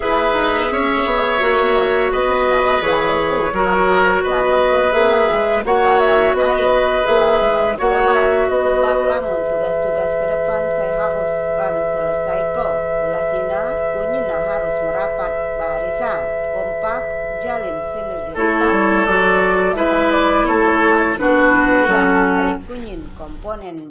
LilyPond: <<
  \new Staff \with { instrumentName = "flute" } { \time 4/4 \tempo 4 = 85 e''2. dis''4 | cis''2 dis''4 e''4 | fis''8 e''8 dis''4 e''4 fis''8 e''8 | dis''4 e''2.~ |
e''1~ | e''1~ | e''2 cis''4 d''4 | e''8 d''8 cis''4 b'4 a'4 | }
  \new Staff \with { instrumentName = "oboe" } { \time 4/4 b'4 cis''2 b'4~ | b'4 ais'4 b'2 | cis''4 b'2 cis''4 | b'1~ |
b'1~ | b'1~ | b'2 a'2 | b'4 a'4 fis'2 | }
  \new Staff \with { instrumentName = "clarinet" } { \time 4/4 gis'2 fis'2 | gis'4 fis'2 gis'4 | fis'2 gis'4 fis'4~ | fis'4 gis'2.~ |
gis'1~ | gis'1~ | gis'2 e'4 fis'4 | e'2 d'4 cis'4 | }
  \new Staff \with { instrumentName = "bassoon" } { \time 4/4 e'8 dis'8 cis'8 b8 ais4 b4 | e4 fis4 b4 ais8 gis8 | ais4 b4 ais8 gis8 ais4 | b4 e2.~ |
e1~ | e1~ | e2 a8 g8 fis4 | gis4 a4 b4 fis4 | }
>>